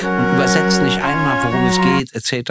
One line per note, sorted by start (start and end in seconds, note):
0.00 1.01 F#3
0.00 1.00 C#4
0.00 1.01 A#4
0.00 1.03 F#5
1.01 1.51 C#4
1.01 1.51 F4
1.01 2.00 C#5
1.01 1.51 G#5
1.51 2.00 F#3
1.51 1.76 F#4
1.51 2.00 A#5
1.77 2.00 F4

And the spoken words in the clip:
und übersetzen nicht einmal, worum es geht, etc.